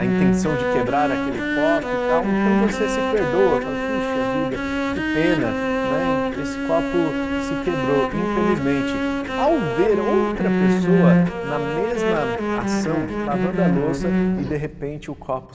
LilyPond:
\new Staff \with { instrumentName = "cello" } { \time 4/4 \tempo 4 = 133 fis4 b4 cis'4 d'4 | b4 g4 c'4 b4 | c'2 cis'4 dis'4 | c'2 cis'2~ |
cis'4 c'4 gis4 cis'4~ | cis'8 c'8 ais4 gis4 fis4 | f4 ais4. a8 ais8 gis8 | g8 dis8 gis8 fis8 f8 cis8 fis4 | }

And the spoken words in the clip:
a intenção de quebrar aquele copo e tal, então você se perdoa, fala: puxa vida, que pena, né? Esse copo se quebrou, infelizmente. Ao ver outra pessoa na mesma ação, lavando a louça e de repente o copo